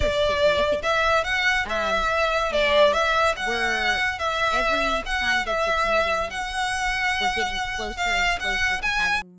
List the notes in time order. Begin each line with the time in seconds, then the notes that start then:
0.00 D5
0.82 E5
1.24 F#5
1.69 E5
2.52 D5
2.93 E5
3.36 F#5
4.18 E5
5.05 F#5
5.46 E5
6.30 F#5
7.97 F5
8.39 F#5
8.82 G#5